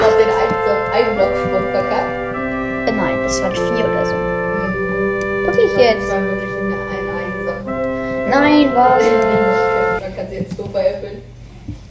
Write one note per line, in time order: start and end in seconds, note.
0.00 1.16 A3
0.00 1.17 A4
0.00 1.15 C5
0.00 2.33 F5
1.15 2.35 B3
1.15 3.52 G4
1.15 2.91 D5
2.33 3.52 C4
2.33 3.50 E5
2.96 4.70 C5
3.50 4.71 F3
3.50 4.71 A4
3.50 7.62 D5
4.70 7.65 G3
4.70 8.82 G4
4.70 7.63 B4
7.63 8.24 C4
7.63 9.99 C5
7.63 8.83 E5
8.25 8.84 B3
8.82 9.99 A3
8.82 9.99 A4
8.82 9.99 F5